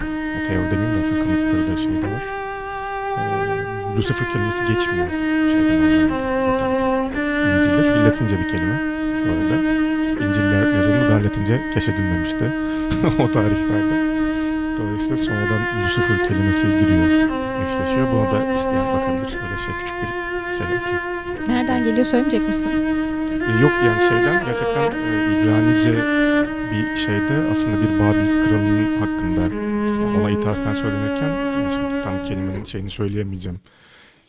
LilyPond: \new Staff \with { instrumentName = "cello" } { \time 4/4 \tempo 4 = 59 dis'2 g'2 | f'4 dis'4 c'4 d'4 | dis'2 d'4 dis'4~ | dis'2. f'4 |
dis'4 c'2 f'4~ | f'4 dis'2 f'4 | ais8 dis'4 d'8 dis'2~ | dis'4 gis4 cis'2 | }